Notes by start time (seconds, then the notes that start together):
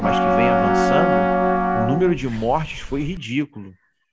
0.00 F#3 A#3 C#4 F#4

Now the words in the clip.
mas que vem avançando, o número de mortes foi ridículo.